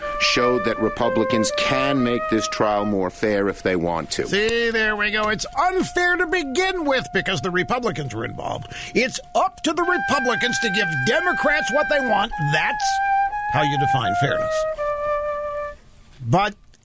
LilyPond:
\new Staff \with { instrumentName = "flute" } { \time 4/4 \tempo 4 = 122 d''2 c''4 d''4 | dis''2 f''2~ | f''1~ | f''1~ |
f''1 | g''1~ | g''4 gis''4 g''4 gis''4 | g''8 f''8 dis''4 d''2 | }